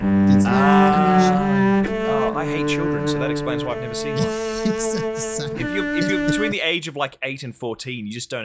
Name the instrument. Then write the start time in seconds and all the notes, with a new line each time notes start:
cello
0.01 G2
0.47 G3
0.94 F#3
1.37 G3
1.86 A3
2.33 D3
3.69 A3
5.60 D4